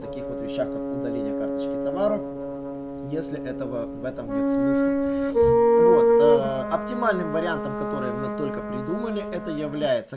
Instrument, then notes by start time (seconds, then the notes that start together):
bassoon
0.00 C#3
4.26 C#4
5.33 A#3
6.38 G#3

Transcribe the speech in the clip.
таких вот вещах, как удаление карточки товаров, если этого в этом нет смысла. Вот, э, оптимальным вариантом, который мы только придумали, это является